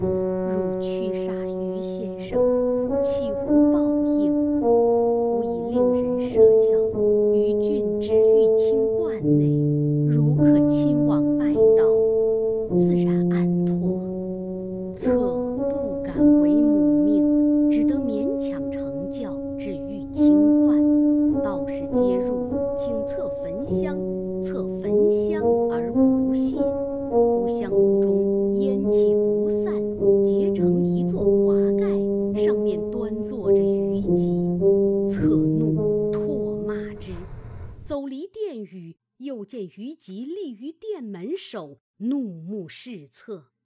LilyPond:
\new Staff \with { instrumentName = "tuba" } { \time 4/4 \tempo 4 = 52 fis2 b8 cis'8 d'4 | ais4 b8 a8 gis4 a4 | d4 d'4 a4 f4 | fis4 b8 cis'8 d'4. cis'8~ |
cis'4. d'4 cis'8 b8 cis'8~ | cis'8 fis4 gis8 ais8 c'8 cis'8 ais8 | g4 gis4 g8 f8 g4 | gis4 g8 f8 g8 dis8 gis4 | }